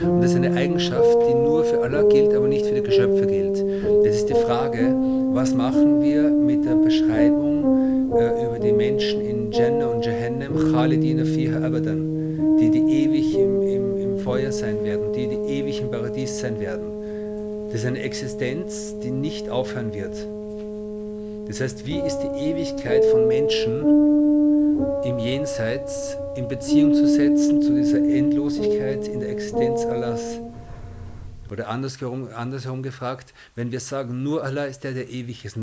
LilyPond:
\new Staff \with { instrumentName = "tuba" } { \time 4/4 \tempo 4 = 63 f4 ais4 gis4 g4 | gis8 ais8 c'4 d'4 dis'8 d'8 | c'8 ais8 gis4 ais4 dis4~ | dis4 dis'4 g4 gis4~ |
gis1~ | gis2. cis'4 | a4 d'4 cis'2 | d'2 gis4 ais4 | }